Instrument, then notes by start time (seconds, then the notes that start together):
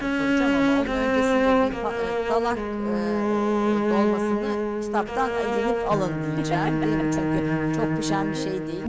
cello
0.00 C#4
0.87 C4
1.71 A#3
2.55 G#3
5.06 A#3
5.91 D#3